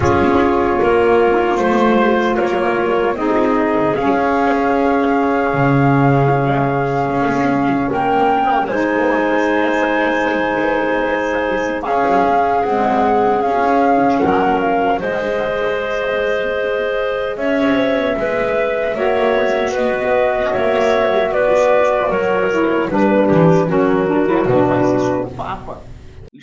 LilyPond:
<<
  \new Staff \with { instrumentName = "flute" } { \time 4/4 \tempo 4 = 76 cis''2 c''4 cis''4 | dis''4 f''2.~ | f''2 g''4 gis''4~ | gis''2. f''4 |
fis''4 f''4 fis''8 f''8 dis''4~ | dis''2 e''2~ | e''4 dis''4 e''4 d''4 | cis''4 b'4 ais'4 b'4 | }
  \new Staff \with { instrumentName = "clarinet" } { \time 4/4 gis'4 ais'4 c''4 ais'4 | gis'1~ | gis'2 ais'4 c''4~ | c''2. gis'4~ |
gis'2 ais'4 c''4~ | c''2 cis''4 b'4 | cis''4 b'4 cis''4 b'4 | ais'4 b'8 g'8 fis'2 | }
  \new Staff \with { instrumentName = "saxophone" } { \time 4/4 f'1 | dis'4 cis'2.~ | cis'2. dis'4~ | dis'2. cis'4 |
gis4 cis'2 gis'4~ | gis'1 | fis'1~ | fis'8 e'8 d'4 cis'8 d'16 e'16 d'4 | }
  \new Staff \with { instrumentName = "double bass" } { \time 4/4 cis'4 ais4 a4 ais4 | c'4 cis'2 cis4~ | cis4 cis'4 ais4 gis4~ | gis2. cis'4 |
c'4 cis'4 fis4 gis4~ | gis2 cis'4 gis4 | ais4 b4 ais4 b4 | fis4 g8 e8 fis4 b,4 | }
>>